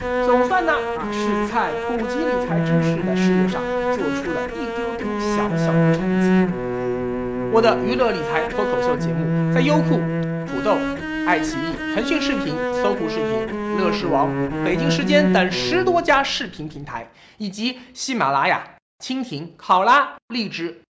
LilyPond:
\new Staff \with { instrumentName = "cello" } { \time 4/4 \tempo 4 = 120 b4 ais4 gis4 ais4 | b4 e4 fis4 b4 | cis'8 b8 ais4 gis4 e4 | fis4 b,2. |
ais4 b4 e2~ | e4 cis'4 dis'4 e'8 dis'8 | cis'4 b4 a4 gis4 | cis4 dis8 e8 fis4 b,4 | }